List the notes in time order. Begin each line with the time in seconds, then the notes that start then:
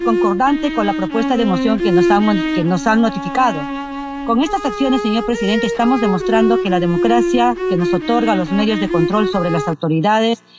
0.00 F4
0.45 D#4
1.10 C#4
1.32 C4
1.79 F4
2.19 D#4
2.65 C#4
4.44 G#4
5.33 A#4
5.80 G#4
6.20 F#4
6.67 F4
7.56 F#4
7.80 F4
8.00 D#4
8.47 C#4
8.67 D#4
8.88 F4
9.12 F#4
9.33 G#4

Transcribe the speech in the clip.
concordante con la propuesta de moción que nos han, que nos han notificado. Con estas acciones, señor presidente, estamos demostrando que la democracia que nos otorga los medios de control sobre las autoridades